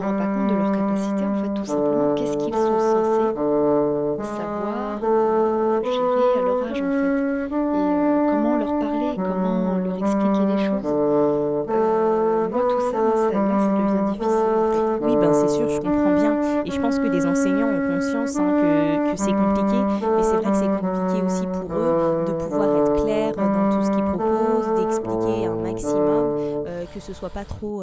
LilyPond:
\new Staff \with { instrumentName = "bassoon" } { \time 4/4 \tempo 4 = 72 g2 d4 a4 | d4 gis4 a4 b4 | cis'4 d'2 fis4 | g4 d4 a4 b8 a8 |
g4 a4 d4 d'4 | cis'2 d'4 g4 | a8 g8 fis4 e4 d4 | g4 a4 a,4 d4 | }